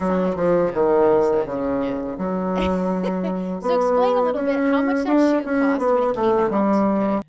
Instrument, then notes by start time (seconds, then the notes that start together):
bassoon
0.00 F#3
0.35 F3
0.73 D#3
1.45 C#3
2.18 F#3
3.61 B3
4.34 C#4
5.06 D4
5.44 C#4
5.78 B3
6.15 A3
6.50 G3